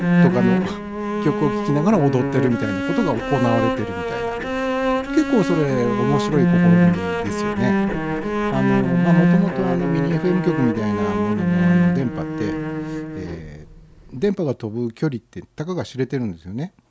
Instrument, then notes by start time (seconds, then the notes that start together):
cello
0.00 F3
0.30 F#3
0.67 G#3
1.90 C#3
2.51 C#4
3.19 C4
3.78 A#3
4.42 C4
5.04 C#4
5.69 G#3
6.33 F3
6.94 A#3
7.27 G#3
7.56 G3
7.93 D#3
8.22 G#3
8.53 G3
8.83 F3
9.51 C3
9.78 C#3
10.13 D#3
10.75 G#3
11.36 F3
12.01 D#3